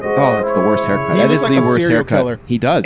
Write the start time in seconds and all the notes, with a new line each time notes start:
0.00 G#3 F#4 C5 D#5
0.42 E4 C#5
0.91 C#3 G#4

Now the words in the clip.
Oh, that's the worst haircut. He That looks is like the a worst serial haircut. killer. He does.